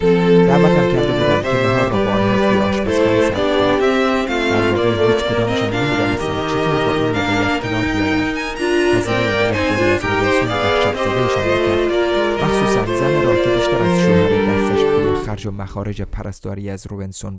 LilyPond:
<<
  \new Staff \with { instrumentName = "violin" } { \time 4/4 \tempo 4 = 126 a'4 c''4 d''4 e''4 | d''2 c''4 d''4 | e''4 f''4 d''4. dis''8 | f''4 dis''2 f''4 |
g''4. gis''8 ais''4 g''4 | gis''4 g''4 f''4 dis''4~ | dis''4 d''4 dis''4 c''4 | d''4 c''4 ais'4 a'4 | }
  \new Staff \with { instrumentName = "violin" } { \time 4/4 a'2~ a'8 b'8 c''4 | b'2 a'4 g'4~ | g'4 f'2 ais'4~ | ais'1~ |
ais'2. d''4 | c''4 ais'8 c''8 d''4 c''4~ | c''4 ais'2 c''4~ | c''8 ais'4 a'4 g'4 fis'8 | }
  \new Staff \with { instrumentName = "viola" } { \time 4/4 c'4 f'2 g'4~ | g'2 e'4 d'4 | c'2 ais8 a8 ais8 c'8 | d'4 g'2 d'4 |
dis'2 f'4 ais'4 | dis'8 f'8 g'4 gis'4 g'4 | f'2 g'4 f'4~ | f'4. dis'8 d'2 | }
  \new Staff \with { instrumentName = "cello" } { \time 4/4 f2 d4 c4 | g2 a4 b4 | c'4 a4 ais2 | ais,4 dis2 ais4 |
dis'2 d'4 c'8 ais8 | c'8 d'8 dis'4 b4 c'8 ais8 | a4 ais8 gis8 g4 a4 | ais4 f4 g4 d4 | }
>>